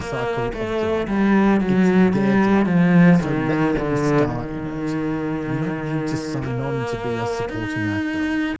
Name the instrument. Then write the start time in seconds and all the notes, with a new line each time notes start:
cello
0.00 A#3
0.53 A3
1.07 G3
1.61 F#3
2.12 G3
2.65 F3
3.21 D#3
3.78 D3
4.28 D#3
6.44 A#3
7.49 D#4